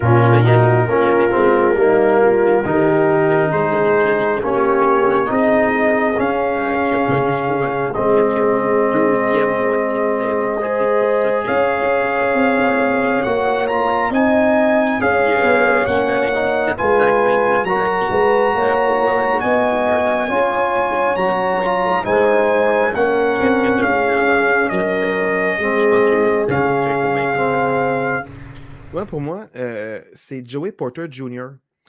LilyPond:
<<
  \new Staff \with { instrumentName = "trumpet" } { \time 4/4 \tempo 4 = 68 ais'1 | c''4 cis''4 dis''4 f''4~ | f''4 dis''2.~ | dis''4 f''2 fis''8 ais''8 |
gis''4 f''4 fis''4 gis''4 | ais''2 gis''2 | ais''4 gis''4 fis''4 f''4 | dis''2 f''2 | }
  \new Staff \with { instrumentName = "horn" } { \time 4/4 f'8 fis'8 f'4 dis'8 f'8 g'4 | gis'4 g'4 gis'2~ | gis'1 | c''4 cis''2. |
dis''4 cis''2 b'4 | ais'8 b'8 cis''4 dis''4 cis''4~ | cis''4 c''4 ais'4 gis'4 | ais'4 gis'2. | }
  \new Staff \with { instrumentName = "trombone" } { \time 4/4 cis'8 dis'8 cis'8 c'8 ais4 dis'4~ | dis'4 cis'4 dis'4 cis'4~ | cis'4 c'2. | gis'2. fis'8 f'8 |
dis'4 gis'4 cis'8 dis'8 f'4 | fis'2. f'4 | fis'8 f'8 dis'4 cis'2~ | cis'4 c'4 cis'4 c'4 | }
  \new Staff \with { instrumentName = "tuba" } { \time 4/4 ais,4 ais8 gis8 g4 dis4 | gis4 ais4 c'4 cis'4 | cis4 gis2.~ | gis4 cis'4 c'4 ais4 |
c'4 cis'8 b8 ais4 gis4 | fis8 gis8 ais4 b4 cis'4 | fis4 gis4 ais8 c'8 cis'4 | fis4 gis4 cis2 | }
>>